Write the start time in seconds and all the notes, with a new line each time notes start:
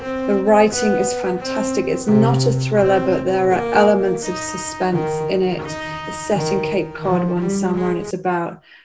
0.00 C4
0.71 B3
1.40 C4
2.08 C3
2.81 C4
3.53 A#3
4.22 D#4
4.93 D#3
5.65 D#4
6.36 D#3
7.07 F3
7.40 G3
7.76 G#3